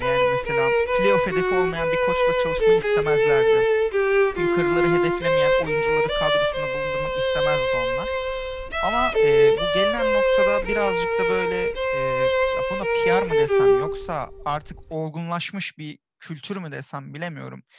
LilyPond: \new Staff \with { instrumentName = "violin" } { \time 4/4 \tempo 4 = 138 b'4 ais'4 b'4 fis'4 | b'2 a'8 gis'8 a'4~ | a'4 g'4 f'2 | c''4 ais'4 d''4 c''4~ |
c''1 | e''4 a'4 d''4 c''4~ | c''8 ais'2~ ais'8 c''4~ | c''4. ais'4 a'8 g'4 | }